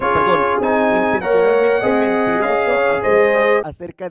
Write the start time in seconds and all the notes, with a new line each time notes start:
0.00 C#4 F4 G#4 C#5
0.60 C4 D#4 G#5
1.20 A#3 A#4 C#5 F#5
1.80 C4 G#4 D#5
2.41 C#4 F5
2.70 C#5
3.02 G#3 C5 D#5